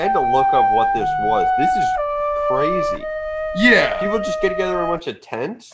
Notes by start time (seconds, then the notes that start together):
0.00 G5
0.99 F#5
1.96 D5
2.99 D#5